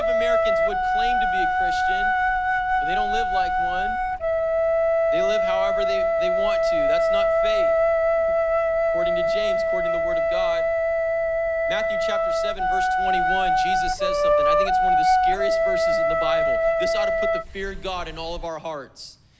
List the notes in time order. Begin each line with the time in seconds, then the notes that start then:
0.00 E5
0.69 F#5
4.19 E5
12.55 F#5
13.99 D5
14.66 F#5
15.36 E5